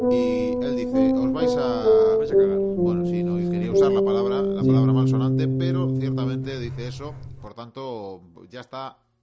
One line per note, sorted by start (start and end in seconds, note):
0.00 0.92 B3
0.92 1.38 C4
1.39 1.82 B3
1.82 2.28 A3
2.31 2.76 G3
2.76 3.68 F3
3.71 4.60 G3
4.60 6.44 C3